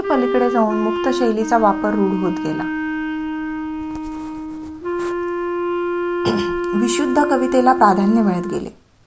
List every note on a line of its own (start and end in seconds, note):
0.00 0.66 G4
0.66 1.35 F4
1.37 4.81 D#4
4.81 8.61 F4